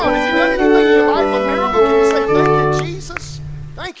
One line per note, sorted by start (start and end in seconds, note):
0.00 0.31 B3
0.00 0.28 D4
0.00 0.59 B4
0.00 0.57 G5
0.28 0.58 C#4
0.28 0.55 E4
0.55 1.14 D4
0.55 0.83 F#4
0.55 1.16 A4
0.55 1.13 F#5
0.90 1.42 D4
1.14 1.70 G3
1.14 1.72 B4
1.14 2.27 E5
1.42 1.56 C#4
1.58 1.73 B3
1.72 2.28 A3
1.72 2.30 C#4
1.72 2.85 A4
2.27 2.85 D3
2.27 2.87 F#4
2.27 2.83 D5